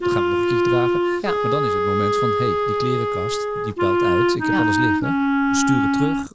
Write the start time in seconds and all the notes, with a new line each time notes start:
0.00 F4
1.23 G#4
3.76 F4
4.38 D#4
5.00 C#4